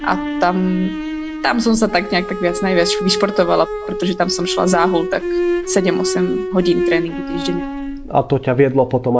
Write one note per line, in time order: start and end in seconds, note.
0.00 0.46 D4
0.46 1.87 D#4
1.87 4.23 G#4
4.23 5.17 F#4
5.20 5.63 F4
5.63 6.58 F#4
6.60 7.07 F4
7.09 8.03 C#4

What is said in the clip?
a tam, tam som sa tak nejak tak viac najviac vyšportovala, pretože tam som šla záhul tak 7-8 hodín tréningu týždenne. A to ťa viedlo potom